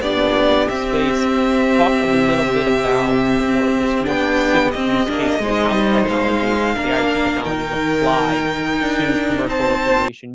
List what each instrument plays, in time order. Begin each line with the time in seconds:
0.00 cello B3, viola D4, violin G4 D5
0.68 cello C4, viola C4, violin E5
2.05 cello C3
3.39 cello C4
4.03 cello B3, viola D4, violin G5
4.71 cello C4, viola C4, violin D#5
5.07 cello A#3, viola D4
5.39 cello G#3, viola D#4, violin C5
5.70 cello G3
6.08 cello G#3, violin F5
6.74 cello A#3, viola D4, violin A#4
7.45 cello D#3, viola D#4, violin G5
8.81 cello D4
9.47 cello C4, violin C5 A5